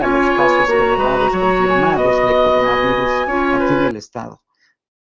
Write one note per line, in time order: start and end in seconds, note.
0.00 0.33 C#4
0.00 0.65 F4
0.00 0.98 C#5
0.00 0.65 G#5
0.35 0.66 B3
0.66 0.96 A#3
0.66 3.28 F#4
0.66 1.66 A#5
0.96 1.29 G#3
0.96 1.30 B4
1.32 1.96 F#3
1.32 1.96 C#5
1.68 1.96 G#5
1.96 3.26 B3
1.96 2.61 D#5
1.96 3.27 D#5
2.62 3.91 G#5
3.26 3.91 C#4
3.26 3.91 F4
3.26 3.59 C#5
3.59 3.91 B4